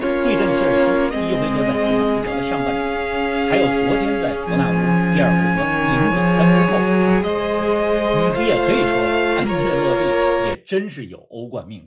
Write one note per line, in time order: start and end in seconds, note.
0.00 1.13 A#3
0.00 1.11 C#4
0.00 1.11 F4
0.00 1.09 C#5
1.09 2.24 G#3
1.09 2.22 C4
1.09 5.56 G#4
1.09 2.21 D#5
2.23 6.11 C#4
2.23 4.46 C#4
2.23 4.46 F5
4.46 5.57 F3
4.46 7.23 G#5
5.56 6.12 D#3
5.56 7.22 C#5
6.11 6.67 F3
6.11 8.34 G#4
6.69 7.22 F#3
7.22 8.33 G#3
7.22 9.44 C5
7.22 8.34 D#5
8.34 9.43 A3
8.34 10.55 F4
8.34 9.45 F5
9.43 10.54 A#3
9.43 10.55 A#4
9.43 10.55 C#5